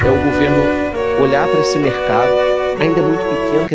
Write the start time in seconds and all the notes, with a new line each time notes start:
0.00 B3 D4 F#4 B4
0.91 A#3 F#4 A#4 C#5
1.82 B3 B4 D5
2.75 F#3 A4 C#5
3.23 E4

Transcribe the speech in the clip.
É o governo olhar para esse mercado, ainda é muito pequeno, quer